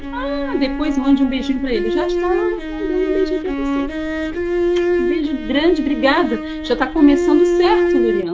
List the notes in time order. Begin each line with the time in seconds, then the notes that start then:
0.00 C#4
1.73 F4
2.58 D#4
3.46 C#4
3.88 D#4
4.34 F4
5.25 D#4
6.96 F4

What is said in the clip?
Ah, depois mande um beijinho para ele. Já está mandando um beijinho para você. Um beijo grande, obrigada. Já está começando certo, Lurian.